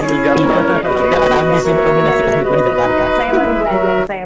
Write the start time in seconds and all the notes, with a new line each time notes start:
0.00 C#4 E4 G#4 C#5
0.42 A#4
0.81 B3 F#4 B4 D#5
1.62 A#3 C#5 E5
2.44 B3 B4 D#5
2.84 D#4
3.25 G#3 E4 E5
3.65 F#3 F#4 A#4